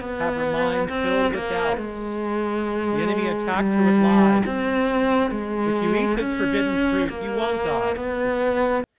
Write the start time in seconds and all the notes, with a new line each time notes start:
0.00 B3
0.88 C4
1.34 A#3
1.76 G#3
3.54 G3
4.46 C4
5.30 G#3
6.19 C#4
7.09 A#3
7.96 B3